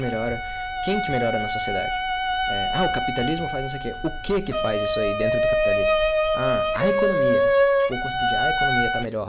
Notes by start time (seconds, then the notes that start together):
0.00 F#5
4.51 D#5
6.79 C#5
7.91 F#5